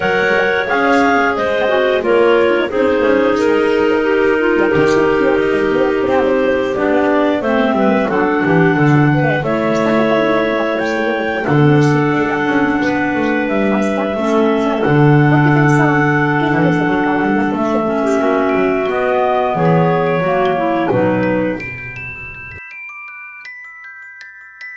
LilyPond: <<
  \new Staff \with { instrumentName = "clarinet" } { \time 4/4 \tempo 4 = 89 fis''4 f''4 dis''4 cis''4 | c''4 ais'2.~ | ais'4 c''4 d''4 e''4 | fis''2 e''2 |
g''4 fis''2. | e''2 fis''2~ | fis''2 e''2 | dis''4 cis''2 b'4 | }
  \new Staff \with { instrumentName = "clarinet" } { \time 4/4 cis''2 c''4 ais'4 | gis'2 g'8 f'8 g'4~ | g'2. c''8 b'8 | a'8 g'8 a'8 b'8 cis''2~ |
cis''4 a'2 b'4~ | b'4 a'2.~ | a'2~ a'8. g'16 fis'4~ | fis'4 gis'4 fis'8 e'8 dis'4 | }
  \new Staff \with { instrumentName = "clarinet" } { \time 4/4 ais'4 gis'4. fis'8 f'4 | dis'1~ | dis'2 d'4 c'4 | d'2 e'2~ |
e'4 d'2.~ | d'4 cis'4 d'2~ | d'2~ d'8 cis'4. | b2 ais4 fis4 | }
  \new Staff \with { instrumentName = "double bass" } { \time 4/4 fis4 cis'4 gis4 ais4 | c'8 cis'8 dis'2 dis4 | dis'4 c'4 b4 a8 g8 | fis8 e8 d4 a2~ |
a4 d4 d'8 cis'8 b8 a8 | g4 a4 d2~ | d8 e8 fis8 g8 a4 ais8 fis8 | b4 e4 fis4 b,4 | }
>>